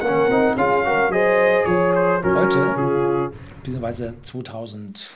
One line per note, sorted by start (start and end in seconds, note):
0.00 0.26 A#3
0.00 0.30 C#4
0.00 0.56 A#4
0.00 0.55 F#5
0.26 0.54 C4
0.26 0.58 D#4
0.56 1.08 C#4
0.56 0.85 F4
0.56 0.85 G#4
0.56 1.12 F5
0.85 1.11 F#4
0.85 1.12 A#4
1.08 1.63 F#3
1.08 2.21 G#4
1.08 1.67 C5
1.08 1.65 D#5
1.65 2.21 F3
1.65 1.92 C#5
1.65 2.20 C#5
1.95 2.22 C5
2.20 2.75 F#3
2.20 3.32 C#4
2.20 2.75 F#4
2.20 2.77 A#4
2.75 3.30 C#3
2.75 3.32 F4
2.75 3.32 G#4